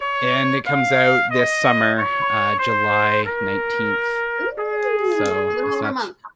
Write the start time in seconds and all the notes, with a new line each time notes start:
0.00 C#5
0.65 F5
1.30 D#5
1.97 C#5
2.58 C5
3.24 A#4
4.57 G#4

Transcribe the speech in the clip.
And it comes out this summer, uh, July 19th. Ooh, So, a little over a month.